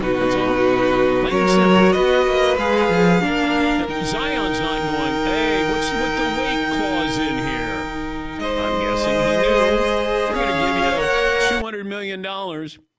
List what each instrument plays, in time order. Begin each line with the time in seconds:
0.00 cello B2, viola D#4, violin F#4 B4
1.27 cello F#3, viola F#4, violin A#4 C#5
1.92 cello B3, violin B4 D#5
2.26 cello A#3
2.57 cello G#3, viola G#4, violin F5
2.88 cello F3
3.21 cello A#3, viola D4, violin A#4
3.87 cello D#3, viola D#4, violin G5
8.38 cello G#3, violin C5 D#5
9.02 viola G#4
10.33 cello C#4, violin C#5 F5
10.96 cello A#3, viola A#4, violin F#5